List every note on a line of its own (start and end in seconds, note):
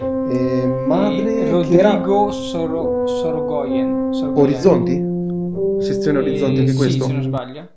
0.00 2.76 C4
2.80 3.68 B3
3.68 4.60 C4
4.61 5.53 F3
5.54 6.46 G3
6.46 7.38 C3